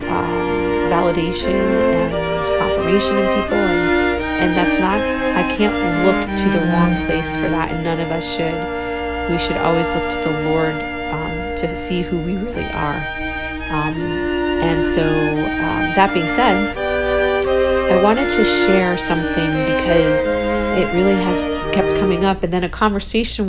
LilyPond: <<
  \new Staff \with { instrumentName = "violin" } { \time 4/4 \tempo 4 = 86 ais'2 c''4 d''4 | dis''4 f''4 g''4 gis''4 | f''4 g''2 f''4~ | f''1~ |
f''2 g''4. gis''8 | ais''4. gis''8 g''4 f''4 | g''4 dis''4 f''4 g''4~ | g''4 f''4. dis''4. | }
  \new Staff \with { instrumentName = "violin" } { \time 4/4 f'2. ais'4 | c''4 ais'2 c''4 | ais'1~ | ais'1~ |
ais'1~ | ais'1 | d''4 c''4 ais'2 | c''2 ais'2 | }
  \new Staff \with { instrumentName = "viola" } { \time 4/4 d'2 c'4 g'4~ | g'4 f'4 dis'8 d'8 dis'4 | d'4 dis'2 d'4~ | d'1~ |
d'2 dis'2 | f'2 dis'4 d'4 | g'2 f'4 dis'4~ | dis'2 d'4 g'4 | }
  \new Staff \with { instrumentName = "cello" } { \time 4/4 ais2 a4 ais4 | c'4 d'4 dis'4 c'4 | ais8 gis8 g8 f8 dis4 ais4~ | ais1~ |
ais2 dis'2 | d'2 dis'4 ais4 | b4 c'4 d'4 dis'8 d'8 | c'8 ais8 gis4 ais4 dis4 | }
>>